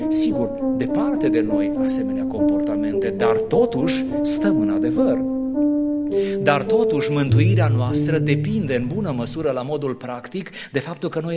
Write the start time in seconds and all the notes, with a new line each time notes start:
0.00 D#4
0.31 C#4
0.59 C4
0.88 D4
1.16 D#4
1.49 D4
1.75 C4
2.37 D4
2.92 G3
3.18 A3
3.51 A#3
3.79 C4
4.10 D4
4.36 D#4
4.96 C4
5.54 D4
6.10 G3
6.66 A3
7.29 A2
7.86 D3